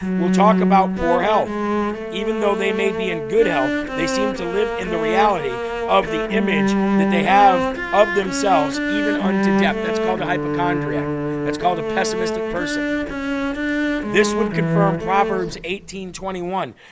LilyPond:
\new Staff \with { instrumentName = "cello" } { \time 4/4 \tempo 4 = 124 fis2 b8 a8 gis4 | a2. d'4 | c'4 ais4 a4 ais4~ | ais8 a8 g2 c'4 |
f'4 cis'4 d'4 g4 | a4 d2. | a2 d'4 cis'4 | d'4 gis4 e4 a4 | }